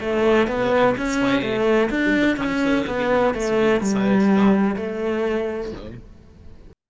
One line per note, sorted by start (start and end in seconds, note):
0.00 0.47 A3
0.47 0.95 B3
0.97 1.42 C#4
1.42 1.89 A3
1.90 2.36 D4
2.36 2.84 C#4
2.86 3.34 B3
3.34 3.80 A3
3.80 4.75 G3
4.76 5.71 A3